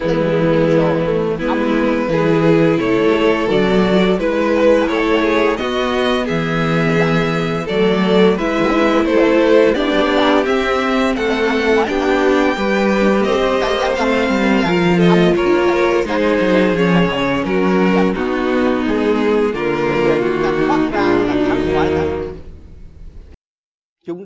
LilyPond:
<<
  \new Staff \with { instrumentName = "violin" } { \time 4/4 \tempo 4 = 86 e'2 b'2 | cis''4 d''4 b'4 cis''4 | dis''4 e''2 d''4 | e''4 c''4 d''4 e''4 |
fis''4 g''2 dis''4 | f''4. dis''8 cis''4 c''4 | cis''4 ais'4 fis'4 gis'4 | ais'4 fis'4 f'8 dis'4. | }
  \new Staff \with { instrumentName = "violin" } { \time 4/4 b2 e'4 gis'4 | a'2 b'4 a'8 gis'8 | fis'4 gis'2 a'4 | b'4 a'4 g'2 |
a'4 g'4 b'4 c''4~ | c''4 ais'8 a'8 ais'4 gis'4~ | gis'4 fis'4 dis'2 | f'4. dis'8 d'4 ais4 | }
  \new Staff \with { instrumentName = "viola" } { \time 4/4 gis4. a8 b4 e'4~ | e'4 fis'4 e'2 | b2. a4 | e'2 d'4 c'4~ |
c'4 d'4 g'2 | c'4 f'2 dis'4 | cis'2 b2 | ais2 gis8 fis4. | }
  \new Staff \with { instrumentName = "cello" } { \time 4/4 e2 gis4 e4 | a4 fis4 gis4 a4 | b4 e2 fis4 | gis4 a4 b4 c'4 |
a4 b4 g4 c'8 ais8 | a8 g8 f4 ais4 gis8 fis8 | f8 cis8 fis4 b4 gis4 | d4 dis4 ais,4 dis,4 | }
>>